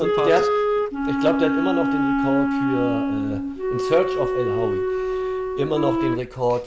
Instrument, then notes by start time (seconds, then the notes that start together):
clarinet
0.00 G#4
0.91 C#4
3.55 F#4
5.72 E4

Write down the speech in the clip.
und der hat, ich glaube, der hat immer noch den Rekord für äh, In Search of El Howie. Immer noch den Rekord